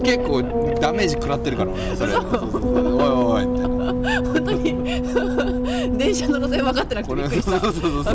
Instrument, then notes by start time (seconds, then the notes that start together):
tuba
0.00 B3
0.50 A#3
1.55 F#3
2.62 B3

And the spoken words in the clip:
結構ダメージ食らってるから俺それ。そうそうそう。おいおいおいみたいな。本当に電車の路線分かってなくてびっくりした。